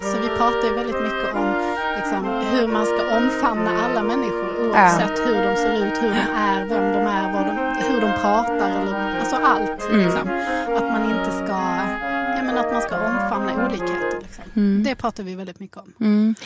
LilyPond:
<<
  \new Staff \with { instrumentName = "flute" } { \time 4/4 \tempo 4 = 135 d''2 dis''4 f''4 | g''4 f''8 dis''8 d''4 dis''4~ | dis''4 d''2 dis''4 | f''4 g''2 f''4 |
g''2 f''2 | g''2 dis''4 f''4~ | f''4 dis''2 f''4 | dis''4 cis''4 c''4 cis''8 c''8 | }
  \new Staff \with { instrumentName = "oboe" } { \time 4/4 ais'2 c''4 ais'4~ | ais'4 c''4 ais'2 | a'4 ais'2.~ | ais'1~ |
ais'4 c''2 ais'4~ | ais'2 c''8 ais'8 gis'4 | ais'2 gis'2~ | gis'8 g'8 f'4 dis'8 f'16 g'16 gis'4 | }
  \new Staff \with { instrumentName = "clarinet" } { \time 4/4 g'2. f'4 | dis'8 d'8 c'4 f'4 dis'4 | f'2. dis'4~ | dis'8 d'8 dis'2 d'4 |
dis'2. d'4 | dis'2 gis'8 fis'8 f'8 dis'8 | cis'2 c'4 cis'8 c'8 | ais4 gis8 ais8 c'4 f'4 | }
  \new Staff \with { instrumentName = "bassoon" } { \time 4/4 g8 a8 ais4 c'4 d'4 | dis'4 a4 ais4 c'4 | f4 ais4 gis4 g8 dis8 | ais4 dis2 ais4 |
dis'8 d'8 c'8 ais8 gis4 ais8 gis8 | g8 f8 dis4 gis4 cis'8 c'8 | ais8 gis8 fis4 gis4 cis4 | dis4 f8 g8 gis8 g8 f8 dis8 | }
>>